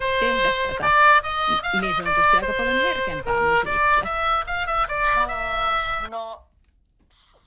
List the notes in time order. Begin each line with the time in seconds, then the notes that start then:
0.00 C5
0.81 D5
1.22 D#5
1.63 F5
1.82 D#5
2.05 D5
2.41 C5
3.25 A#4
3.65 D5
4.04 E5
4.46 F5
4.66 E5
4.88 D5
5.27 E5